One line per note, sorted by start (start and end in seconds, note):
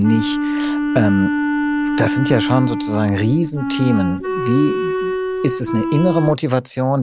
0.00 3.52 D4
3.52 4.20 C#4
4.20 5.61 F#4
5.62 6.33 E4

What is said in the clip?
nicht. Ähm, das sind ja schon sozusagen Riesenthemen. Wie ist es eine innere Motivation,